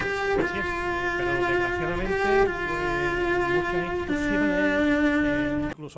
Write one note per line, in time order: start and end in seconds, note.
0.00 0.38 G4
0.41 2.05 F4
2.05 2.46 G4
2.46 4.07 F4
4.07 5.70 D4